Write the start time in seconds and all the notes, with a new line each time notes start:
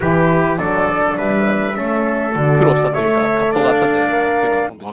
0.00 E3 E4 G4 B4
0.57 F#3 D4 A4 D5
1.17 G3 B4 E5
1.74 A3 C#4 A4
2.35 D3 F#4 D5
2.93 A3 A4 C#5 E5
3.51 D4 D5 F5
4.09 A#4